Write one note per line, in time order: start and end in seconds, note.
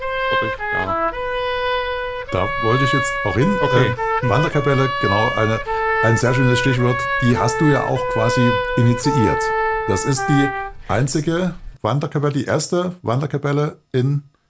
0.00 0.57 C5
0.58 0.86 G#4
0.86 1.11 E4
1.11 2.25 B4
2.27 3.39 C#5
3.39 3.96 B4
3.97 4.21 A4
4.21 4.49 B4
4.52 5.65 C#5
5.66 6.22 A4
6.24 6.77 B4
6.77 7.34 C#5
7.34 7.90 A4
7.94 9.04 B4
9.04 10.16 A4
10.16 10.72 G4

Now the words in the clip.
oder ich, ja. Da wollte ich jetzt auch hin. Okay. Äh, Wanderkapelle, genau, eine, ein sehr schönes Stichwort. Die hast du ja auch quasi initiiert. Das ist die einzige Wanderkapelle, die erste Wanderkapelle in